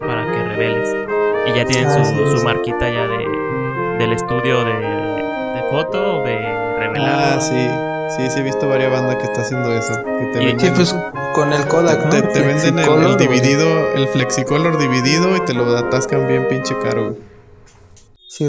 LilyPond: <<
  \new Staff \with { instrumentName = "trumpet" } { \time 4/4 \tempo 4 = 112 dis''2 c''8 d''8 dis''4~ | dis''4 d''4 c''2 | d''4 g''2 f''4~ | f''4 g''2~ g''8. gis''16~ |
gis''4.~ gis''16 f''4 dis''4 f''16~ | f''16 fis''8 gis''4 fis''4 dis''4 f''16~ | f''8. dis''2~ dis''16 cis''4 | c''4 ais'4 dis''2 | }
  \new Staff \with { instrumentName = "horn" } { \time 4/4 ais'4 dis'4 gis'4 g'4 | f'4. ais'4. a'4 | ais'2 c''2 | ais'2.~ ais'8. c''16~ |
c''4.~ c''16 gis'2~ gis'16~ | gis'8. cis''2 c''4 cis''16~ | cis''8. c''2~ c''8. ais'8 | a'4 f'4 ais'4 gis'4 | }
  \new Staff \with { instrumentName = "trombone" } { \time 4/4 g'8 gis'8 ais'4 dis'4. d'8 | c'4 d'8 dis'16 f'16 g'4 f'4~ | f'4 dis'2. | d'4 dis'2.~ |
dis'4.~ dis'16 cis'4 dis'4 cis'16~ | cis'16 dis'8 f'4 ais'4 gis'4~ gis'16~ | gis'2~ gis'8 fis'8 f'4~ | f'4 cis'8 c'8 ais4 c'4 | }
  \new Staff \with { instrumentName = "tuba" } { \time 4/4 dis8 f8 g4 gis8 ais8 c'8 ais8 | a4 ais8 g8 dis8 c8 f4 | ais4 dis'8 d'8 c'8 ais8 gis4 | ais4 dis2~ dis8. gis16~ |
gis4.~ gis16 cis'4 c'4 cis'16~ | cis'8. cis4 fis4 gis4 cis'16~ | cis'8. gis2~ gis16 ais4 | f4 ais8 gis8 g4 gis4 | }
>>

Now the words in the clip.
para que reveles. Y ya tienen Ah, su, sí, su marquita ya de del estudio de, de foto o de revelado. Ah, sí. Sí, sí he visto varias bandas que está haciendo eso, que te Y- venden Sí, pues con el Kodak, ¿no? te, te venden el, el dividido, el flexicolor dividido y te lo atascan bien pinche caro, güey. Sí,